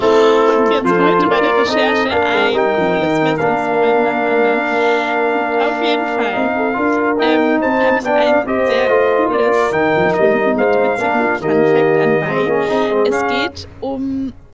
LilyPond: <<
  \new Staff \with { instrumentName = "trumpet" } { \time 4/4 \tempo 4 = 142 a'2 c''4 d''4 | dis''4 f''4 g''2 | f''1~ | f''1~ |
f''4 g''4 a''4 g''8 f''8 | dis''2 d''4 g''4 | dis''4 f''2 dis''4~ | dis''2. f''4 | }
  \new Staff \with { instrumentName = "horn" } { \time 4/4 e'2 a'4 ais'4 | a'4 ais'2.~ | ais'1~ | ais'2.~ ais'8 a'8 |
ais'2 c''4 d''4 | c''2 ais'2~ | ais'4 c''4 ais'8 f'8 g'4~ | g'4 gis'2. | }
  \new Staff \with { instrumentName = "trombone" } { \time 4/4 c'2 f'2 | dis'4 d'4 dis'2 | d'1~ | d'2. dis'4 |
f'4 dis'2 d'4 | g'4 f'2 dis'4~ | dis'2 d'4 ais4~ | ais4 c'8 cis'8 dis'8 c'8 cis'4 | }
  \new Staff \with { instrumentName = "tuba" } { \time 4/4 a2 f4 ais4 | c'4 ais8 gis8 g8 f8 dis4 | ais1~ | ais2. c'4 |
d'4 dis'4 c'4 b4 | c'8 ais8 a4 ais4 dis8 f8 | g4 gis4 ais4 dis4~ | dis4 gis8 ais8 c'8 gis8 cis'4 | }
>>